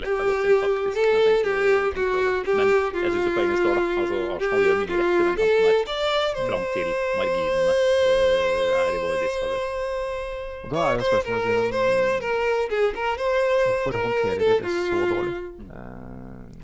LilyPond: \new Staff \with { instrumentName = "violin" } { \time 4/4 \tempo 4 = 123 g'2 a'4 g'4 | fis'4 g'4 f'2~ | f'4 g'4 f'4 a'4 | d''4 c''2.~ |
c''1~ | c''2 cis''8 c''8 ais'4 | c''4 ais'4 gis'8 ais'8 c''4~ | c''8 ais'4 a'8 f'2 | }